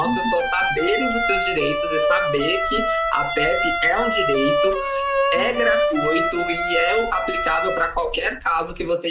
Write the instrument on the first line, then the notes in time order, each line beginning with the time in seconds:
violin
0.00 A5
0.39 G5
0.77 F5
1.59 D5
2.39 E5
3.13 F5
3.95 E5
4.33 D5
4.73 C#5
5.53 D5
5.95 E5
6.33 F5
7.14 E5